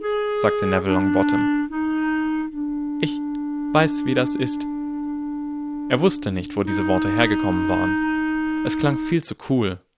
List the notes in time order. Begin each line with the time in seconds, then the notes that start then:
0.00 G#4
0.84 D4
1.68 D#4
2.48 D4
6.64 D#4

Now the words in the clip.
sagte Neville Longbottom. Ich weiß, wie das ist. Er wusste nicht, wo diese Worte hergekommen waren. Es klang viel zu cool,